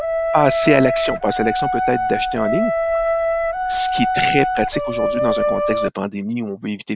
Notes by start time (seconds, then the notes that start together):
0.00 E5
1.19 F#5
2.35 E5
3.52 F#5
4.72 D5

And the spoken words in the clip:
passer à l'action. Passer à l'action peut-être d'acheter en ligne, ce qui est très pratique aujourd'hui dans un contexte de pandémie où on veut éviter